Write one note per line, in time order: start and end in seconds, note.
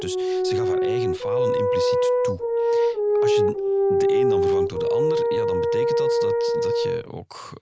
0.00 1.18 F#4
1.20 2.37 B4
2.39 2.94 A#4
2.94 3.52 G#4
3.53 4.71 G4
4.73 7.06 A#4